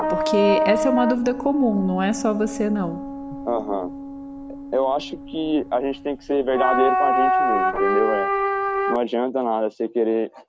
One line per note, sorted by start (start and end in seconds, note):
0.00 1.15 D#4
1.15 6.53 C#4
6.53 7.73 F#4
7.76 8.96 G4